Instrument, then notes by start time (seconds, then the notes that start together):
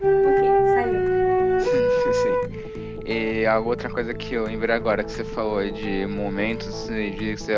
flute
0.00 G4
0.81 F#4
1.64 B4
2.46 A4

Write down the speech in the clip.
Ok, saiu. Sim. E a outra coisa que eu lembrei agora que você falou de momentos de, sei